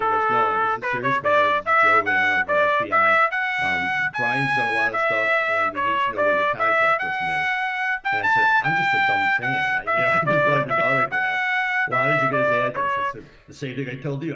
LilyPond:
\new Staff \with { instrumentName = "trumpet" } { \time 4/4 \tempo 4 = 146 a'2 b'8 cis''8 d''4 | e''4 fis''4 d''4 e''4 | fis''2 gis''2 | e''2 cis''4 d''4 |
e''4 fis''2~ fis''8 g''8 | a''4 g''2 fis''4 | e''4 d''4 e''4 fis''4~ | fis''4 e''4 d''4 cis''4 | }